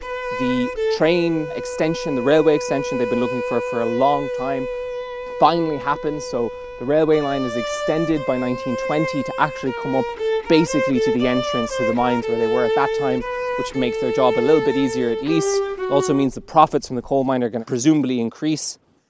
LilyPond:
\new Staff \with { instrumentName = "violin" } { \time 4/4 \tempo 4 = 118 b'4. a'8 b'2~ | b'1~ | b'1~ | b'2 d''2 |
c''2. ais'4 | a'8 ais'8 c''8 a'8 d''4 c''8 ais'8 | a'2 b'4 a'4~ | a'2 g'4 fis'4 | }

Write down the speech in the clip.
the train extension, the railway extension they've been looking for for a long time, finally happens. So the railway line is extended by 1920 to actually come up basically to the entrance to the mines where they were at that time, which makes their job a little bit easier at least. It also means the profits from the coal mine are going to presumably increase.